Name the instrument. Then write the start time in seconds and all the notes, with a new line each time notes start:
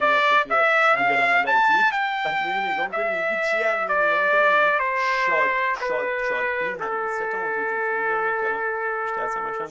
trumpet
0.00 D5
0.50 E5
0.96 F5
1.46 A5
1.91 G5
2.92 E5
3.88 D5
4.79 C5
5.80 B4
6.79 A4